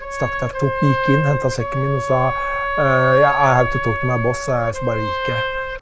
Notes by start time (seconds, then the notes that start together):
0.00 C#5
0.53 C5
1.57 C#5
4.73 C5